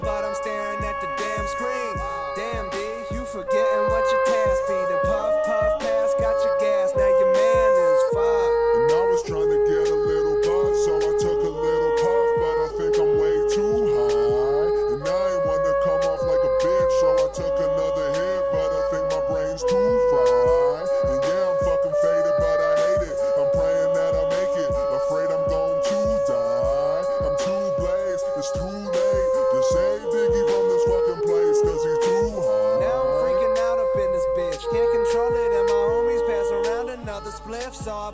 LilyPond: \new Staff \with { instrumentName = "horn" } { \time 4/4 \tempo 4 = 52 cis''2. c''4 | cis''8 dis''8 cis''4 c''4 ais'4 | gis'2 ais'4 gis'4~ | gis'4 cis''4 c''4 cis''4~ |
cis''4 b'4 cis''4 d''4 | cis''1~ | cis''4 c''4 ais'4 gis'8 ais'8 | c''2 ais'2 | }